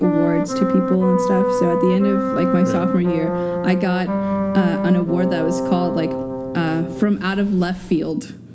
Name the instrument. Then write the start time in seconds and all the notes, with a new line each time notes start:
bassoon
0.00 D4
0.47 C4
0.98 B3
1.98 C4
3.03 F3
4.05 G3
5.04 C3